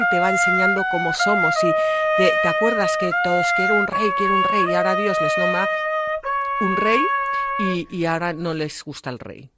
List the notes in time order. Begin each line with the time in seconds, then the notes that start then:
0.00 F5
0.77 F#5
1.18 F5
1.55 D#5
3.11 F5
3.91 C#5
4.65 D#5
6.23 C#5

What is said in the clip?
Y te va enseñando cómo somos. Y te, te acuerdas que todos quiero un rey, quiero un rey, y ahora Dios les nombra un rey y, ahora no les gusta el rey.